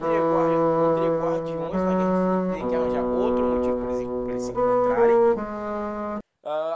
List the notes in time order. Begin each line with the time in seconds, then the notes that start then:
0.00 E3
1.71 F#3
2.59 B2
4.54 B3
4.95 A#3
5.35 G#3